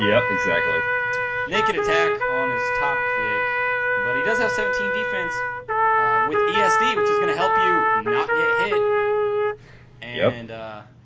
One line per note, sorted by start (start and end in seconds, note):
0.00 1.52 B4
1.53 1.74 A4
1.76 2.19 G#4
2.19 5.67 B4
5.68 6.33 A4
6.33 6.53 G#4
6.53 6.95 A4
6.95 7.39 G#4
7.40 8.05 A4
8.05 8.27 G#4
8.28 8.71 A#4
8.71 9.58 G#4